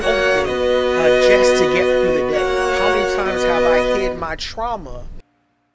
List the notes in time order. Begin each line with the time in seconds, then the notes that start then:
0.00 A#3 F#4 C#5 F#5
0.44 B3 B4 D#5
2.32 A#3 C#5 F#5
3.24 B3 B4 D#5